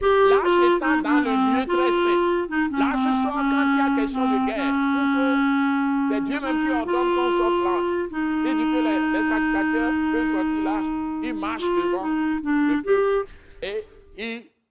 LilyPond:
\new Staff \with { instrumentName = "clarinet" } { \time 4/4 \tempo 4 = 145 g'4 f'4 dis'8 d'8 c'4 | f'2 dis'8 cis'8 c'4 | cis'2 c'4 cis'4~ | cis'2.~ cis'8 dis'8~ |
dis'8 f'2. dis'8~ | dis'1~ | dis'1 | f'4 dis'4 d'4 g'4 | }